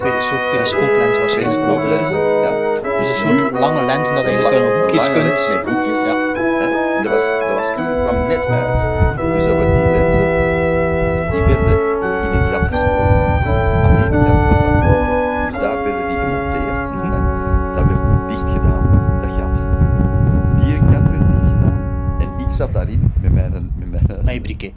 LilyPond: <<
  \new Staff \with { instrumentName = "trumpet" } { \time 4/4 \tempo 4 = 85 dis''4 e''4 fis''2 | e''4 dis''2 e''4 | fis''4 gis''4 fis''8 gis''16 a''16 fis''4~ | fis''4 e''2.~ |
e''4 fis''4 g''2 | fis''4 gis''4 f''2 | fis''1~ | fis''1 | }
  \new Staff \with { instrumentName = "horn" } { \time 4/4 b'2 cis''4 b'8 ais'8 | gis'8 ais'8 b'4 c''4 cis''4 | b'2 cis''4 b'4~ | b'8 a'8 g'2. |
a'2 b'4 a'4~ | a'4 b'4 gis'2 | a'1~ | a'1 | }
  \new Staff \with { instrumentName = "trombone" } { \time 4/4 fis'4 gis'4 fis'8 e'8 dis'4 | e'4 fis'4 gis'2 | fis'4 e'8 dis'8 e'2 | dis'4 b2. |
cis'2 d'4 e'4 | d'2 cis'2~ | cis'1~ | cis'1 | }
  \new Staff \with { instrumentName = "tuba" } { \time 4/4 b4 gis4 dis4 gis4 | cis'4 b4 gis4 cis'4 | dis'4 e'4 a4 b4 | b,4 e2. |
a4 fis4 b4 cis'4 | d'4 b4 cis'4 cis4 | fis1~ | fis1 | }
>>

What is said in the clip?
Een soort periscooplens waarschijnlijk. de- Periscooplenzen, ja. Dus een soort lange lenzen dat eigenlijk la- een hoekjes lange kunt... lens met hoekjes. Ja. Hè? En dat was, dat was toen, kwam net uit. Mhm. Dus dat we, die lenzen, die werden in een gat gestoken. Aan de ene kant was dat dus daar werden die gemonteerd. Mhm. hè? Dat werd dicht gedaan, dat gat. Die kant werd dicht gedaan. En ik zat daarin met mijn, met mijn, Met je briquet.